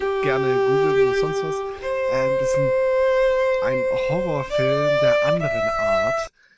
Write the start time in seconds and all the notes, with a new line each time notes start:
0.00 G4
1.82 C5
4.50 D5
5.40 E5